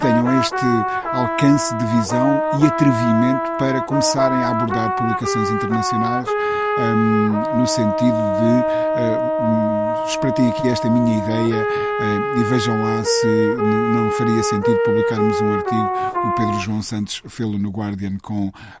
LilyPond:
\new Staff \with { instrumentName = "trombone" } { \time 4/4 \tempo 4 = 115 dis'8 e'8 fis'4 e'2 | dis'4 e'2~ e'8 dis'8 | e'4 fis'4 g'4 fis'4 | gis'2 dis'2~ |
dis'1~ | dis'2 gis'2~ | gis'4 ais'4 gis'2 | ais'4 gis'4 fis'4 f'4 | }